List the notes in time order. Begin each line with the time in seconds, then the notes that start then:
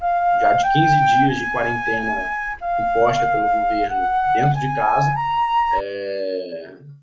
0.00 F5
0.63 G5
1.27 G#5
2.60 F5
3.88 F#5
4.54 G#5
5.15 A#5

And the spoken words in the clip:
já de 15 dias de quarentena imposta pelo governo dentro de casa, é,